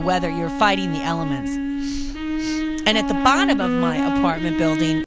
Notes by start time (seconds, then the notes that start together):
0.00 C#4
2.14 D#4
2.91 C#4
3.59 B3
3.94 C#4
4.35 D#4